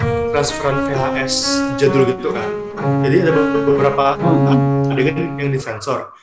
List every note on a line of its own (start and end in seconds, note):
0.00 0.45 A#3
0.49 0.70 D#4
0.70 0.93 C#4
0.96 1.42 C4
1.42 1.85 C#4
1.85 2.32 F#3
2.32 2.79 G#3
2.80 3.27 C#3
3.28 3.75 C#4
3.76 4.21 G#3
4.21 5.61 C#3